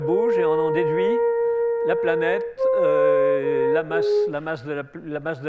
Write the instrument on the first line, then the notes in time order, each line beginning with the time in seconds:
horn
0.00 A#4
2.57 C5
3.42 A#4
3.89 G#4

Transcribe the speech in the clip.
bouge et on en déduit la planète, euh, la, masse, de